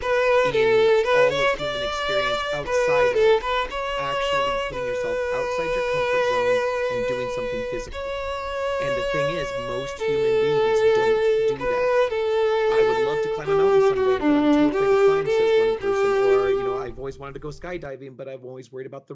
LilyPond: \new Staff \with { instrumentName = "violin" } { \time 4/4 \tempo 4 = 114 b'4 a'4 b'8 cis''8 d''4~ | d''4 b'4 a'8 b'8 cis''4~ | cis''4 b'2.~ | b'2. cis''4~ |
cis''2. a'4~ | a'2 b'4 a'4~ | a'4. g'4 fis'8 d'4 | g'4 a'4 g'2 | }